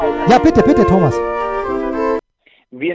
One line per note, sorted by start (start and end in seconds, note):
0.00 0.55 A#3
0.00 0.53 D4
0.00 1.10 F4
0.00 0.52 A#4
0.54 1.10 A3
0.54 1.36 F4
0.54 1.09 C5
1.09 1.66 A#3
1.09 1.65 A#4
1.09 1.63 D5
1.39 1.93 G4
1.63 2.19 C4
1.63 2.19 E4
1.63 1.77 C5
1.81 1.91 B4
1.91 2.19 A4
1.91 2.18 C5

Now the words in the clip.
eine. ja, bitte, bitte, Thomas. Wir